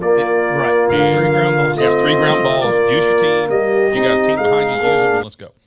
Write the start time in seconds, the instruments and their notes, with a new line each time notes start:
0.00 tuba A#3, trombone A#3, horn F4, trumpet D5
0.89 tuba D3, trumpet F5
1.74 tuba A3, trombone C4, trumpet D#5
2.60 trombone A#3, tuba A#3, trumpet D5
3.49 tuba G3, horn G4, trumpet D#5
3.91 tuba C4, trombone D#4
4.36 tuba G#3, horn G#4, trumpet F5
4.80 tuba A#3, trombone D4